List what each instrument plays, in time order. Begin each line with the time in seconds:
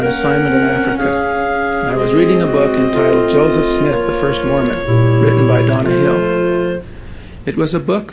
0.00 tuba A#3, viola C#4, clarinet A#4 F#5
0.48 tuba C4
0.97 tuba C#4, clarinet G#4 F5
1.94 tuba G#3, viola C4, clarinet D#5
2.44 clarinet F#4
2.92 tuba A3, clarinet F4
3.87 viola F3, tuba A#3, clarinet C#5
4.84 tuba A#2, viola G3, clarinet E4
5.81 tuba F3, viola A3, clarinet F4 C5